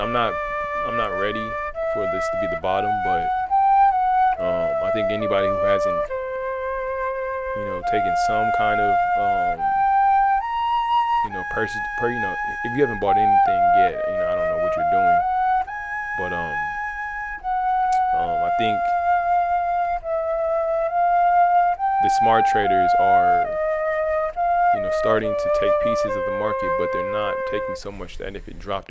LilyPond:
\new Staff \with { instrumentName = "flute" } { \time 4/4 \tempo 4 = 69 d''2 e''4 fis''4 | g''8 fis''8 e''4 d''4 c''4~ | c''4 f''2 g''4 | ais''4 gis''2 g''8 f''8 |
dis''4 f''8 fis''8 gis''2 | fis''4 f''2 e''4 | f''4 g''4 f''4 dis''4 | f''8 dis''8 d''4 c''2 | }